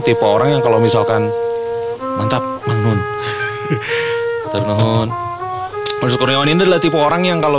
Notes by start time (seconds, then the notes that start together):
0.00 A#3
1.98 C4
2.61 G#4
3.87 A#4
4.44 D#4
5.09 F4
5.39 F#4
5.72 G#4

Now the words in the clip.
tipe orang yang kalau misalkan mantap Mang Nun. Turnuhun Maksud Kurniawan ini adalah tipe orang yang kalau